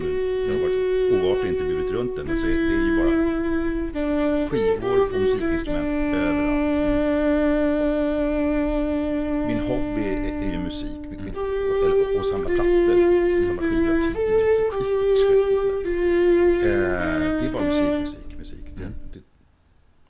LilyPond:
\new Staff \with { instrumentName = "viola" } { \time 4/4 \tempo 4 = 106 fis'1 | e'2. d'4 | a'8 g'8 fis'8 e'8 d'2~ | d'1~ |
d'1 | g'2 f'2 | e'4 a'4 g'2 | f'2 dis'4 d'4 | }